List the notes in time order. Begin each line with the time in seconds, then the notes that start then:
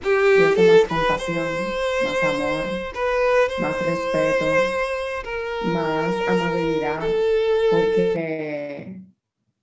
0.03 G4
0.55 A4
0.89 B4
1.18 C5
2.94 B4
3.48 C5
5.23 A#4
7.00 A4